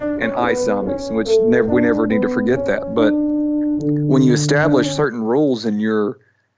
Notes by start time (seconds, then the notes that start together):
0.00 D4
0.21 C#4
0.43 B3
0.86 C#4
1.25 A3
1.67 D4
2.09 B3
2.53 C#4
2.95 D4
3.78 D3
4.62 D4
4.82 C#4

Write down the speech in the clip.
and ice zombies, which never we never need to forget that. But when you establish certain rules in your